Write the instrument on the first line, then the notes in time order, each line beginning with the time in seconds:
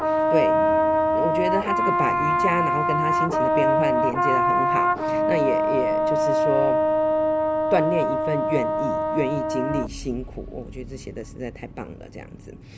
trombone
0.00 D#4
1.65 F4
3.31 D#4
4.14 F4
4.97 D#4